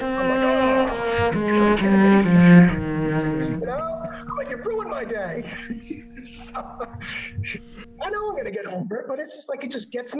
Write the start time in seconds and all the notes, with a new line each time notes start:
0.00 C4
0.88 A#3
1.34 G#3
1.79 G3
2.24 F3
2.69 D#3
3.57 A#3